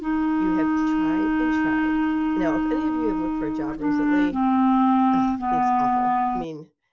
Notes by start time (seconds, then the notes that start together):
0.00 D#4
3.78 D4
4.31 C4
5.38 B3